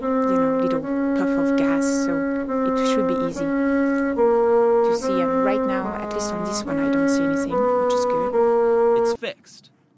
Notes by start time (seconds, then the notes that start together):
0.00 C4
0.81 C#4
2.47 C4
3.34 C#4
4.16 A#3
5.00 C4
5.82 G#3
6.64 C#4
7.50 B3
8.31 A#3